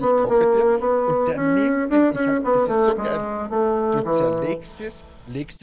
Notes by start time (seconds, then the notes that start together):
0.00 B3
0.28 A#3
0.79 B3
1.35 C#4
1.89 D4
2.13 C#4
2.44 B3
2.67 A3
2.97 G#3
3.49 A3
4.03 E3